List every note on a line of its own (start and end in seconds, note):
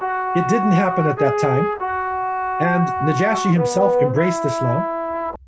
0.00 1.17 F#4
1.17 1.76 G#4
1.79 3.55 F#4
3.55 4.14 B3
4.14 5.33 E4